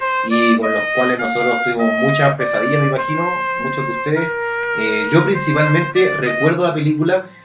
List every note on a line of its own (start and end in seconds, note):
0.00 0.30 C5
0.30 0.59 D5
0.62 1.18 D#5
1.18 1.78 F5
1.78 2.38 D#5
2.38 2.97 D5
2.97 4.15 C5
4.15 5.34 A#4
5.34 5.93 C5
5.94 6.23 D5
6.25 6.51 D#5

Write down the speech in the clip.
y con los cuales nosotros tuvimos muchas pesadillas, me imagino, muchos de ustedes. Eh, yo principalmente recuerdo la película